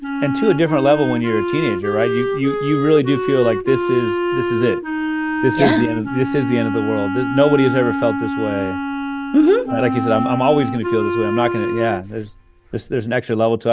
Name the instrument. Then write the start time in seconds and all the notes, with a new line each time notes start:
clarinet
0.00 C#4
0.64 D#4
1.22 F4
1.81 G4
2.41 G#4
3.03 F#4
3.63 F4
4.82 D#4
6.02 C#4
9.64 C4
10.81 F4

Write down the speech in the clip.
and to a different level when you're a teenager right you you you really do feel like this is this is it this yeah. is the end of this is the end of the world this, nobody has ever felt this way mm-hmm. right? like you said i'm, I'm always going to feel this way i'm not going to yeah there's there's there's an extra level to it.